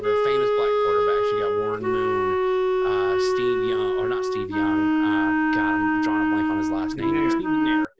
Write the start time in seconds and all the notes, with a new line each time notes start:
0.00 G#4
1.80 F#4
4.48 D#4
6.98 E4
7.41 D#4